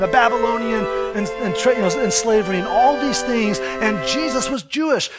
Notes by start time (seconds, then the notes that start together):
0.00 A3 A4 C5 E5
0.58 G4 B4
1.13 A4 C5 F5
2.28 B3 G4 D5 G5
3.40 C4 C5 E5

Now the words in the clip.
the Babylonian and, and, you know, and slavery and all these things. And Jesus was Jewish.